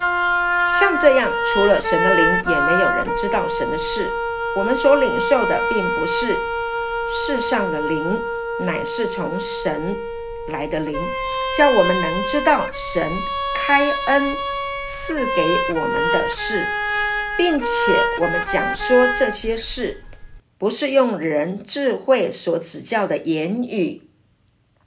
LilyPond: \new Staff \with { instrumentName = "oboe" } { \time 4/4 \tempo 4 = 99 f'2 ais'4 a'4 | f'4 ais'2.~ | ais'1~ | ais'1~ |
ais'2 c''2~ | c''4 cis''2.~ | cis''4 c''4 ais'4 gis'4~ | gis'4 ais'4 gis'8 g'8 gis'4 | }